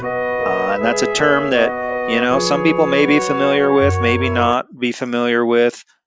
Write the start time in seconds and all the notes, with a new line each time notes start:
0.00 B3 F#4 B4 D#5
0.39 A#3
0.75 G#3 G#4 E5
1.17 A#3 C#5
1.53 B3 F#4 D#5
1.90 B4
2.29 F3 G#4 C#5
3.03 F#3 F#4
3.79 F#2 A#4
4.21 E4